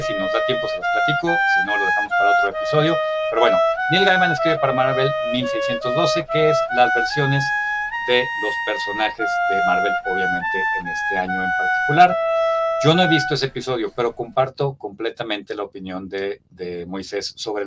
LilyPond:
\new Staff \with { instrumentName = "clarinet" } { \time 4/4 \tempo 4 = 144 dis''2 f''4 g''4 | gis''4 f''4 dis''2 | e''4 fis''4. e''8 dis''4~ | dis''4 cis''4 dis''4 e''4 |
fis''4 gis''2 ais''4~ | ais''2 f''2 | fis''4 a''4 gis''4 fis''4~ | fis''4 e''2 fis''4 | }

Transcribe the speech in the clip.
Si nos da tiempo, se las platico. Si no, lo dejamos para otro episodio. Pero bueno, Neil Gaiman escribe para Marvel 1612, que es las versiones de los personajes de Marvel, obviamente en este año en particular. Yo no he visto ese episodio, pero comparto completamente la opinión de, de Moisés sobre